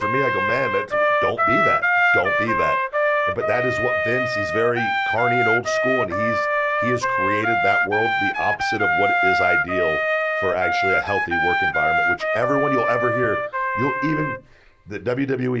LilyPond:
\new Staff \with { instrumentName = "trumpet" } { \time 4/4 \tempo 4 = 133 c''2 d''4 e''4 | f''4 d''8 c''4 d''4 dis''8~ | dis''2~ dis''8 g''4 f''8~ | f''8 dis''4 d''2 c''8~ |
c''8 f''4 g''4 gis''8 g''8 f''8~ | f''4. dis''2 f''8~ | f''8 gis''8 g''4 f''4 dis''8 d''8~ | d''2 c''2 | }